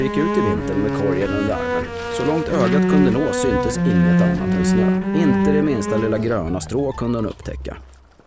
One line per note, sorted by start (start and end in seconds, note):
0.00 0.58 G#3
0.58 1.21 C#3
1.25 1.52 C#4
1.52 1.83 B3
1.85 2.48 A#3
2.51 3.12 F#3
3.12 3.74 B3
3.74 4.37 F3
4.38 5.02 F#3
5.02 5.64 G3
5.64 6.28 G#3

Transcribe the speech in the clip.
gick ut i vintern med korgen under armen. Så långt ögat kunde nå syntes inget annat än snö. Inte det minsta lilla gröna strå kunde hon upptäcka.